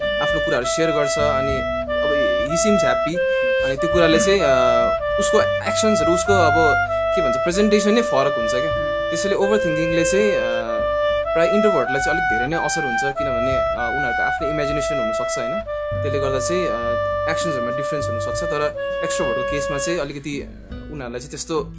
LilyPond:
\new Staff \with { instrumentName = "clarinet" } { \time 4/4 \tempo 4 = 96 d''4 e''2 d''4 | e''4 c''4 d''4 e''4 | d''4 e''4 f''4 e''4 | d''2. c''4~ |
c''4 d''4 e''4 fis''4 | g''4 e''4 fis''4 e''4~ | e''4 d''2.~ | d''2 cis''2 | }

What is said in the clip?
आफ्नो कुराहरू सेयर गर्छ अनि अब हि सिम्स ह्याप्पी अनि त्यो कुराले चाहिँ उसको एक्सन्सहरू उसको अब के भन्छ प्रेजेन्टेसन नै फरक हुन्छ क्या। त्यसैले ओभर थिङ्किङले चाहिँ प्रायः इन्ट्रोभर्टलाई चाहिँ अलिक धेरै नै असर हुन्छ किनभने उनीहरूको आफ्नै इमेजिनेसन हुनसक्छ होइन? त्यसले गर्दा चाहिँ एक्सन्सहरूमा डिफ्रेन्स हुनसक्छ तर एक्स्ट्रोभर्टको केसमा चाहिँ अलिकति उनीहरूलाई चाहिँ त्यस्तो